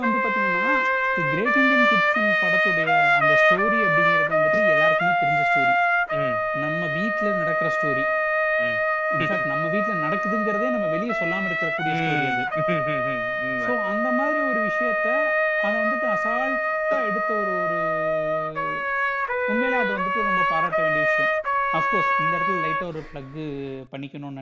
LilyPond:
\new Staff \with { instrumentName = "trumpet" } { \time 4/4 \tempo 4 = 84 c''2 d''4 dis''4 | f''8 dis''8 d''4 dis''4 f''4~ | f''8 dis''2.~ dis''8~ | dis''2.~ dis''8 e''8~ |
e''8 fis''4 dis''2~ dis''8~ | dis''1~ | dis''2 cis''4 b'4 | cis''4 dis''4 cis''2 | }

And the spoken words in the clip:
வந்து பாத்தீங்கன்னா கிரேட் இந்தியன் கிச்சன் படத்துடைய அந்த ஸ்டோரி அப்படிங்கிறது வந்துட்டு எல்லாருக்குமே தெரிஞ்ச ஸ்டோரி நம்ம வீட்ல நடக்கிற ஸ்டோரி இன்ஃபேக்ட் நம்ம வீட்ல நடக்குதுங்கிறதே நம்ம வெளியே சொல்லாம இருக்கிற கூடிய ஸ்டோரி அது. ஸோ அந்த மாதிரி ஒரு விஷயத்த அதை வந்துட்டு அசால்ட்டா எடுத்த ஒரு ஒரு உண்மையில அது வந்துட்டு ரொம்ப பாராட்ட வேண்டிய விஷயம். அஃப்கோர்ஸ் இந்த இடத்துல லைட்டா ஒரு பிளக் பண்ணிக்கணும்னு